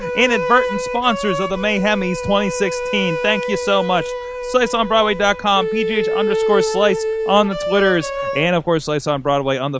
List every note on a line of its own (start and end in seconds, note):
0.00 1.00 B4
1.02 1.52 C#5
1.53 5.53 B4
5.53 7.50 A4
7.50 8.00 D5
8.00 8.50 C#5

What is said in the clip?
Inadvertent sponsors of the Mayhemies 2016. Thank you so much. Sliceonbroadway.com, PGH underscore slice on the Twitters, and of course, Slice on Broadway on the